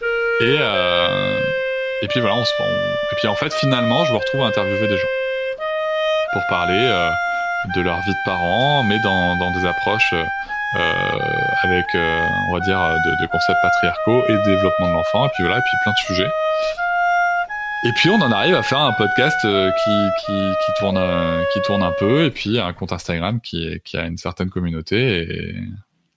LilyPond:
\new Staff \with { instrumentName = "clarinet" } { \time 4/4 \tempo 4 = 86 ais'4 c''2 d''4~ | d''4 dis''4 c''2 | dis''4 f''2 g''4~ | g''2. gis''4 |
g''4 gis''4 fis''4 f''4 | dis''2 fis''4 dis''4 | f''4 gis''2 fis''4 | e''4 dis''4 cis''2 | }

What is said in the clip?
Et euh, et puis voilà on on, et puis en fait finalement je me retrouve à interviewer des gens pour parler euh, de leur vie de parents, mais dans, dans des approches euh, avec, euh, on va dire, de, de, concepts patriarcaux et développement de l'enfant, et puis voilà, et puis plein de sujets. Et puis on en arrive à faire un podcast euh, qui qui, qui tourne un, qui tourne un peu, et puis un compte Instagram qui qui a une certaine communauté